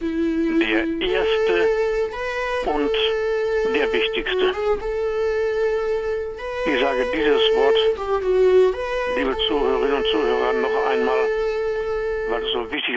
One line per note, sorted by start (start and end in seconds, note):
0.01 1.06 E4
1.06 2.12 A4
2.12 2.65 B4
2.66 4.26 A4
4.26 4.52 F#4
4.52 4.79 G#4
4.80 6.38 A4
6.38 7.16 B4
7.16 7.96 A4
7.96 8.22 G4
8.22 8.73 F#4
8.73 9.26 B4
9.31 12.74 A4